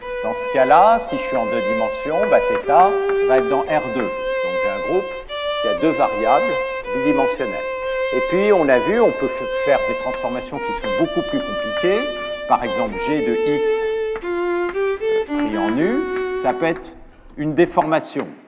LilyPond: \new Staff \with { instrumentName = "violin" } { \time 4/4 \tempo 4 = 114 b'2 c''2 | b'4 g'2 c''4~ | c''2 d''4 c''4~ | c''4 b'4 c''2~ |
c''8 b'8 c''2. | ais'8 c''8 d''2. | c''8 ais'8 a'2 f'4 | g'8 a'8 d'8 e'8 fis'2 | }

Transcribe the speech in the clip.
Dans ce cas-là, si je suis en deux dimensions, bah, θ va être dans R2. Donc j'ai un groupe qui a deux variables bidimensionnelles. Et puis, on a vu, on peut faire des transformations qui sont beaucoup plus compliquées. Par exemple, g de x euh, pris en u, ça peut être une déformation.